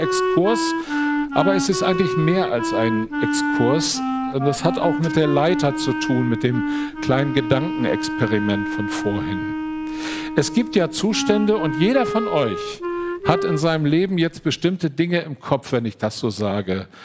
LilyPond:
\new Staff \with { instrumentName = "clarinet" } { \time 4/4 \tempo 4 = 141 fis'4 e'4 d'4 cis'4 | fis'2 e'4~ e'16 d'8.~ | d'4~ d'16 c'4 ais8 c'8 d'8 dis'16~ | dis'16 f'8 d'8 dis'2 d'8.~ |
d'16 dis'2.~ dis'8.~ | dis'1~ | dis'2 cis'4 dis'4 | gis'2 f'4 g'4 | }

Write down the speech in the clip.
Exkurs, aber es ist eigentlich mehr als ein Exkurs. Und das hat auch mit der Leiter zu tun, mit dem kleinen Gedankenexperiment von vorhin. Es gibt ja Zustände und jeder von euch hat in seinem Leben jetzt bestimmte Dinge im Kopf, wenn ich das so sage.